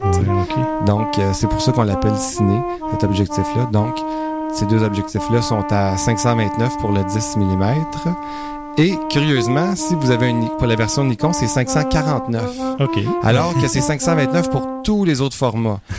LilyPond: \new Staff \with { instrumentName = "saxophone" } { \time 4/4 \tempo 4 = 129 g'8 f'8 dis'4 d'4 dis'4 | c'4 f'4 dis'4 d'4 | dis'2. d'4~ | d'1~ |
d'2. dis'4 | f'4 dis'2. | d'4 c'4. b8 c'8 e'8 | f'8 b8 e'8 d'8 c'2 | }